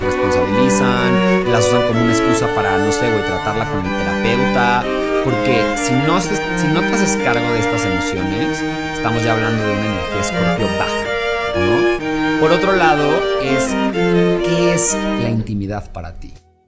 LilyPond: <<
  \new Staff \with { instrumentName = "violin" } { \time 4/4 \tempo 4 = 125 b'2 cis''4 d''4 | e''4 fis''2. | g''2 dis''4 f''4~ | f''4 g''2 f''4~ |
f''4 g''2.~ | g''4 f''4 ais''4 f''4 | gis''4 g''2. | f''8 dis''8 f''8 dis''8 d''4 dis''4 | }
  \new Staff \with { instrumentName = "violin" } { \time 4/4 fis'4 b'4 ais'4 b'4 | a'1 | b'2 g'4 c''4 | ais'1~ |
ais'2. dis''4~ | dis''4. d''8 dis''4 d''4~ | d''4 ais'2 dis''8 d''8 | c''8 ais'8 a'4 ais'2 | }
  \new Staff \with { instrumentName = "viola" } { \time 4/4 d'2 fis'2 | e'4 d'2.~ | d'2 dis'2 | d'4 dis'2 d'4~ |
d'4 dis'2 ais'4 | c''4. ais'16 gis'16 ais'2 | f'4 dis'4. f'8 g'4 | c'4 f'2 dis'4 | }
  \new Staff \with { instrumentName = "cello" } { \time 4/4 b4 g4 fis4 b4 | cis'4 d'2 d4 | g2 c'8 ais8 gis4 | ais4 dis8 f8 g4 ais4~ |
ais4 dis2 dis'8 d'8 | c'8 ais8 gis8 f8 g8 gis8 ais4~ | ais4 dis4 dis'8 d'8 c'8 ais8 | a8 g8 f4 ais4 g4 | }
>>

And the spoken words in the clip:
responsabilizan, las usan como una excusa para, no sé, güey, tratarla con el terapeuta, porque si no, si no te haces cargo de estas emociones, estamos ya hablando de una energía escorpio baja, ¿no? Por otro lado, es, ¿qué es la intimidad para ti?